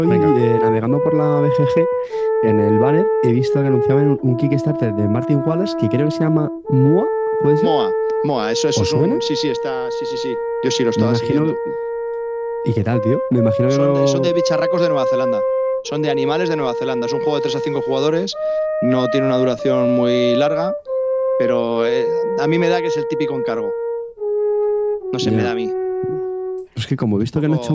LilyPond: \new Staff \with { instrumentName = "horn" } { \time 4/4 \tempo 4 = 72 gis'8 a'8 b'4. a'4. | gis'4 e'2. | a'2 ais'2~ | ais'2.~ ais'8 c''8 |
cis''4 c''2 ais'4~ | ais'2 dis''4. d''8~ | d''4 c''4 ais'2~ | ais'4 gis'4 fis'2 | }